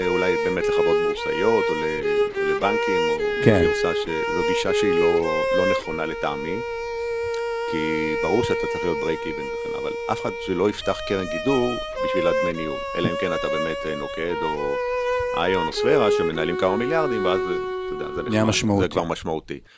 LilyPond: \new Staff \with { instrumentName = "violin" } { \time 4/4 \tempo 4 = 103 ais'4 gis'4 ais'4. gis'8 | g'8 ais'4 gis'4. ais'4 | gis'4 c''4 ais'2~ | ais'1~ |
ais'2~ ais'8 dis''4.~ | dis''8 c''4 cis''2~ cis''8~ | cis''8 ais'8 b'4. ais'8 gis'4 | fis'1 | }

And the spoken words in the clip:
אולי באמת לחברות בורסאיות, או, ל, או לבנקים, או כן. גרסה שזו גישה שהיא לא, לא נכונה לטעמי. כי ברור שאתה צריך להיות break even וכן, אבל אף אחד שלא יפתח קרן גידור בשביל הדמי ניהול, אלא אם כן אתה באמת אה, נוקד או איון או ספרה שמנהלים כמה מיליארדים, ואז אה, אתה יודע, זה נחמד, משמעותי. זה כבר משמעותי.